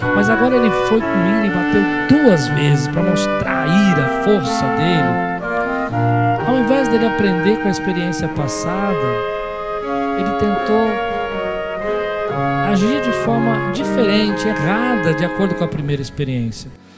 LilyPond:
<<
  \new Staff \with { instrumentName = "flute" } { \time 4/4 \tempo 4 = 122 b'8 cis''8 d''4 e''4 fis''4~ | fis''2 d''4 e''4~ | e''4 f''2 d''8 dis''8 | f''4 g''2.~ |
g''4 dis''2. | f''2. dis''4~ | dis''4 f''4 dis''4 cis''4 | dis''4 c''2. | }
  \new Staff \with { instrumentName = "oboe" } { \time 4/4 fis'4 b'4 a'2~ | a'2 b'4 g'4~ | g'4 a'2 f'4 | ais'1~ |
ais'4 c''2. | cis''1 | c''4 cis''4 c''4 gis'4 | ais'4 gis'2. | }
  \new Staff \with { instrumentName = "clarinet" } { \time 4/4 d'8 e'8 fis'4 e'4 d'4~ | d'2. c'4~ | c'2. ais8 c'8 | d'4 dis'2.~ |
dis'2 gis'2~ | gis'2 ais'2 | gis'2~ gis'8 fis'8 f'4 | dis'1 | }
  \new Staff \with { instrumentName = "double bass" } { \time 4/4 b,4 b4 cis'4 d'4~ | d'4 d4 g4 c'4 | ais4 a4 f4 ais4 | ais,4 dis2.~ |
dis4 gis2. | cis'4. c'8 ais8 gis8 fis4 | gis4 cis4 gis4 cis4 | g4 gis2. | }
>>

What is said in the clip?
Mas agora ele foi com ira e bateu duas vezes para mostrar a ira, a força dele. Ao invés dele aprender com a experiência passada, ele tentou agir de forma diferente, errada, de acordo com a primeira experiência.